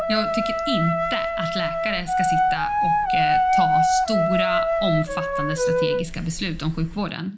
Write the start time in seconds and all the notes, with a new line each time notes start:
0.00 E5
2.04 F#5
2.55 G#5
3.04 F#5
4.05 E5
5.06 C#5
5.56 B4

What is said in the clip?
Jag tycker inte att läkare ska sitta och eh, ta stora, omfattande strategiska beslut om sjukvården.